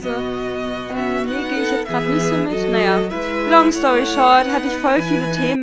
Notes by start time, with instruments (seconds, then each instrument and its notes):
0.00 cello B2, viola B3, violin F#4 D#5
0.95 viola C#4, violin E5
1.24 cello B3, viola D#4, violin F#5
1.55 violin A4
1.84 cello E3, viola B3, violin G#4 E5
2.48 cello F#3, viola F#4, violin A4 D#5
3.09 cello G#3, viola E4, violin B4 E5
3.73 cello A3, violin C#5 F#5
4.31 cello B3, viola D#4, violin B4
4.96 cello E3, viola E4, violin G#5
5.27 viola D#4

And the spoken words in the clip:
so, äh, nee, gehe ich jetzt gerade nicht so mit. Naja, long story short, hatte ich voll viele Themen